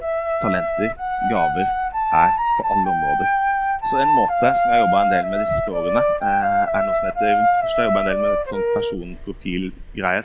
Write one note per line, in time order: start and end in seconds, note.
0.00 0.95 E5
0.96 1.91 F#5
1.92 2.37 A5
2.37 2.61 A#5
2.62 2.84 A5
2.84 3.80 G5
3.81 4.28 A5
4.28 5.22 F5
5.22 5.70 E5
5.71 6.19 D5
6.20 6.42 G5
6.42 6.65 F5
6.65 7.13 E5
7.15 7.61 F5
7.61 8.09 E5
8.09 8.45 D5
8.45 8.52 C5
8.52 8.99 A#4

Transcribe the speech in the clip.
Talenter, gaver, er på alle områder. Så en måte som jeg har jobba en del med de siste årene, eh, er noe som heter Først har jeg en del med et sånt personprofilgreie